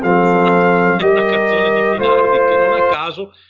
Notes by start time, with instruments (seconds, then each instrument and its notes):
0.00 tuba F3, trombone C4, horn A4, trumpet F5
1.00 tuba G3, trombone G4, horn A#4, trumpet D#5
1.98 tuba A3, trombone F4, horn C5, trumpet C5